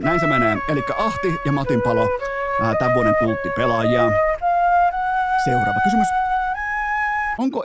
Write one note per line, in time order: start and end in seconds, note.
0.02 0.54 E5
0.54 1.63 C#5
1.64 2.18 B4
2.19 2.71 C#5
2.71 3.26 D#5
3.27 3.81 C#5
3.81 4.36 D#5
4.40 4.90 F5
4.90 6.54 F#5
6.54 7.36 G#5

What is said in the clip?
näin se menee. Eli Ahti ja Matinpalo tämän vuoden kulttipelaajia. Seuraava kysymys. Onko